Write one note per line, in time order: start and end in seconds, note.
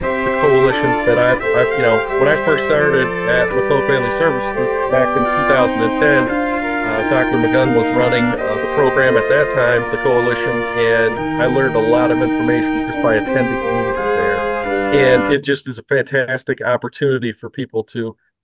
0.01 0.69 C4
0.01 0.71 G4
0.01 0.68 C5
0.01 0.71 E5
0.68 1.39 D4
0.68 1.38 F4
0.68 1.03 A4
0.68 1.40 D5
1.05 1.39 B4
1.38 2.09 A3
1.38 2.77 G4
1.38 3.48 C5
1.38 1.71 E5
1.71 2.06 F5
2.08 2.78 G3
2.08 2.78 E5
2.78 3.48 F3
2.78 3.49 A4
2.78 4.89 D5
3.48 4.53 G3
3.48 5.25 G4
3.48 4.53 B4
4.53 4.88 A3
4.53 4.89 C5
4.89 5.58 B3
4.89 5.56 D5
4.89 6.28 G5
5.25 5.56 F4
5.56 6.26 C4
5.56 6.26 D#4
5.56 6.60 C5
6.26 6.96 D4
6.26 7.32 F4
6.26 6.98 F5
6.62 8.36 A#4
6.98 7.68 D#4
6.98 7.65 G5
7.32 8.01 D#4
7.65 9.05 A#3
7.65 8.34 F5
8.03 8.37 D4
8.37 9.07 G4
8.37 9.78 C5
8.37 9.76 D#5
9.05 9.75 A3
9.05 11.16 F4
9.75 11.15 A#3
9.75 13.26 A#4
9.75 11.15 D5
11.15 11.84 D#3
11.15 13.26 D#4
11.15 13.94 G5
11.84 12.89 D#4
12.93 13.25 D4
13.25 13.60 C4
13.25 13.94 G4
13.25 14.63 C5
13.61 13.96 A#3
13.94 14.66 G#3
13.94 14.64 G#4
13.94 15.34 F5
14.63 15.34 G3
14.63 15.34 D4
14.63 15.33 B4